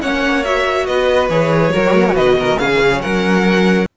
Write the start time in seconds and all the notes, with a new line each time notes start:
0.00 A#3 C#4 C#5 F#5
0.44 F#4 E5
0.85 B3 B4 D#5
1.29 E3 G#4 C#5
1.71 F#3 F#4 A#4
2.13 B2 B4 D#5
2.39 A#4
2.57 C#3 C#4 G#4 F5
3.01 F#3 A#4 F#5